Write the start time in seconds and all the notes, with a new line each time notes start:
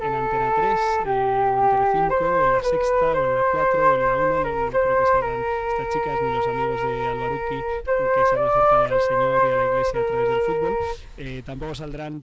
0.00 A4
1.05 G4
2.09 C5
2.63 B4
3.14 C5
4.44 A#4
4.73 C5
5.21 A#4
7.86 C5
8.35 D5
8.90 C5
9.93 A#4